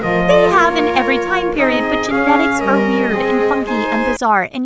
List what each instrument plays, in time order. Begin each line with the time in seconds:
0.00 double bass F3, saxophone F4, viola A#4, trumpet D#5
0.28 viola A4
0.50 double bass A#3, viola A#4, trumpet C#5
1.55 double bass C4, saxophone D#4, viola G#4, trumpet D#5
2.10 saxophone C#4, double bass C#4, trumpet F5
2.58 double bass G3, viola A#4, trumpet D#5
3.10 double bass G#3, saxophone C4, viola G#4
3.65 saxophone D#4, viola C5, trumpet G#5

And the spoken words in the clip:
they have in every time period, but genetics are weird and funky and bizarre, and